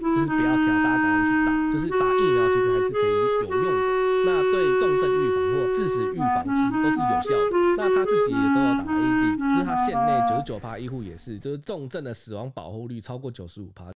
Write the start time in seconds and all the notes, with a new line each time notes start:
0.00 E4
0.26 D#4
1.88 F#4
2.91 G#4
3.48 F#4
6.16 B3
6.44 C#4
6.70 D#4
6.95 B3
7.24 G#4
7.50 F4
7.78 F#4
8.04 G#4
8.29 C#4
8.83 D#4
9.36 C#4
9.64 B3
9.90 A#3